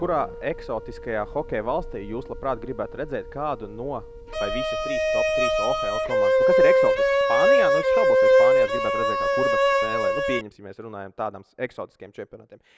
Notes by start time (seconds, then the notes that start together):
0.00 A#4
4.32 D#5
6.09 C5
6.96 C#5
7.83 C5
8.68 C#5